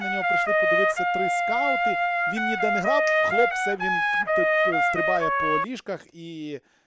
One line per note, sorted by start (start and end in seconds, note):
0.00 0.23 F#5
0.23 0.46 F5
0.46 0.93 D#5
0.96 2.36 F5
2.36 2.59 F#5
2.59 2.83 F5
2.83 3.30 D#5
3.30 3.51 F5
3.51 3.74 F#5
3.79 4.26 G#5
4.26 4.72 D#5
4.72 4.95 F5
4.95 5.19 D#5
5.20 5.64 C#5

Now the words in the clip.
На нього прийшли подивитися три скаути. Він ніде не грав. Хлоп, все він так стрибає по ліжках і